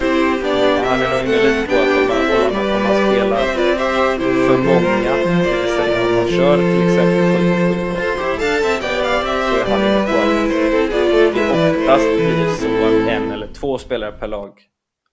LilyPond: <<
  \new Staff \with { instrumentName = "violin" } { \time 4/4 \tempo 4 = 143 c''4 d''4 e''4 fis''4 | g''4 e''4 d''2 | e''8 d''8 e''4 c''2~ | c''4 d''2 c''4~ |
c''1 | a''4 g''8 f''8 e''4 d''4 | e''4 c''4 d''4 e''8 d''8 | c''4 b'4 a'2 | }
  \new Staff \with { instrumentName = "violin" } { \time 4/4 g'2. a'4 | g'4. a'8 b'2 | c''8 b'8 c''4 g'4 a'8 ais'8 | c''4. ais'16 a'16 ais'4 a'4~ |
a'2. c''4 | f''8 e''8 d''4. c''8 b'4~ | b'4. a'8 gis'8 a'8 b'4~ | b'8 a'4 gis'8 e'2 | }
  \new Staff \with { instrumentName = "viola" } { \time 4/4 e'4 d'4 c'2 | d'4 e'8 fis'8 g'2~ | g'8 f'8 g'4 e'4 f'4~ | f'1~ |
f'2. a'8 g'8 | a'4 g'2. | e'2 f'4 e'4~ | e'4.~ e'16 d'16 c'2 | }
  \new Staff \with { instrumentName = "cello" } { \time 4/4 c'4 b4 ais4 a4 | b4 c'4 g2 | c'2 c4 f8 g8 | a8 f8 ais4 ais,4 f4~ |
f2. f'8 e'8 | d'8 c'8 b4 c'4 g4 | gis4 a8 c'8 b8 a8 gis8 e8 | a4 e4 a,2 | }
>>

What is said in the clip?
mm. han är nog inne lite på att om man, om, man, om man spelar för många, det vill säga om man kör till exempel 7 mot 7 då, mm. eh, så är han inne på att det oftast blir så att en eller två spelare per lag